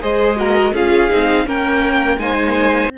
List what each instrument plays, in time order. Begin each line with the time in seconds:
0.00 cello G#3, viola G#4, violin C5 D#5
0.36 viola F#4, violin A#4
0.73 cello C#4, viola F4, violin G#4 F5
1.10 cello C4, viola D#4
1.45 cello A#3, viola C#4, violin A#4 G5
2.16 cello G#3, viola D#4, violin C5 G#5